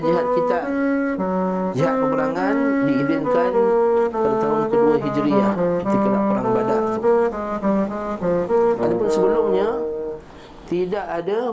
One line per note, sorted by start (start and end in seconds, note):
0.00 0.58 B3
0.61 1.17 C#4
1.17 1.75 F#3
1.77 2.34 C4
2.34 3.22 C#4
3.23 3.52 B3
3.52 4.10 A#3
4.11 4.69 A3
4.69 4.99 A#3
5.00 5.28 G#3
5.28 5.54 G3
5.54 5.83 F3
5.83 6.41 G3
6.41 7.00 A3
7.01 7.30 A#3
7.31 7.60 G#3
7.61 7.88 G3
7.88 8.17 G#3
8.20 8.47 F3
8.47 8.76 A#3
8.76 9.02 A#2
9.02 10.18 D#3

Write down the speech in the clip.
jihad kital. Jihad peperangan diizinkan pada tahun kedua Hijriyah Ketika nak perang badar tu. Adapun sebelumnya Tidak ada